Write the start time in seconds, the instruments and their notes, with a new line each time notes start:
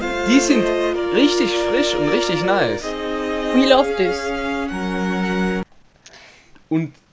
0.00 cello A3, viola F4, violin C5 F5
0.48 violin D#5
0.94 cello A#3, violin A#4 D5
2.79 cello C4, viola D#4, violin G#4 D#5
3.76 cello C#4, viola C#4, violin F5
4.67 cello F#3, violin A#4 F#5